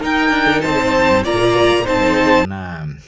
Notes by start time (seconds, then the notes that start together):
0.00 D#4 A#4 G5
0.30 D4
0.61 C4 C5 A5
1.23 A#3 F4 D5 A#5
1.83 C4 D#4 C5 A5